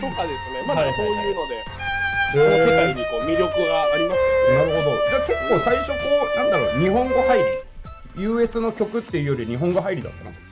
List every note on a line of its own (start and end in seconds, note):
0.00 1.76 A#5
1.78 2.36 G5
2.36 2.94 F5
2.95 3.53 D#5
3.53 4.11 D5
4.11 4.68 C5
4.68 5.27 D5
5.29 5.88 E5
5.88 7.04 D5
7.04 7.63 C5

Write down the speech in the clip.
とかですね。まだそういうので、この世界にこう魅力がありましたよね。なるほどじゃあ結構最初こうなんだろう日本語入り。US の曲っていうより日本語入りだったなへ